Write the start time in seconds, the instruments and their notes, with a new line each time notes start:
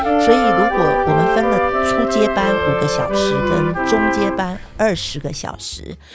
0.00 bassoon D4, clarinet A4, oboe D5, flute F5
0.41 bassoon C4
0.69 bassoon B3, clarinet G4, flute G5
1.05 bassoon A3, oboe C5
1.36 bassoon B3, oboe D5, flute F5
1.71 bassoon C4, flute E5
2.06 oboe C5
2.37 bassoon F3, clarinet A4, flute D5
3.07 bassoon G3, clarinet G4, oboe B4
3.38 clarinet F4
3.73 bassoon C3, clarinet E4, oboe G4, flute C5